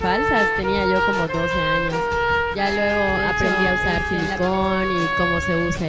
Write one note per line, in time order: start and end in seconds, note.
0.00 0.62 A4
0.62 1.27 A#4
1.28 1.91 C5
1.91 2.56 A#4
2.57 4.50 G#4
4.52 5.78 C#5